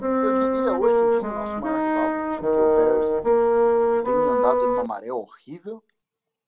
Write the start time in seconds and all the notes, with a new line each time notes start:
0.00 C4
0.80 A#3
1.21 G#3
1.63 D#4
2.41 D#3
3.23 A#3
4.03 B3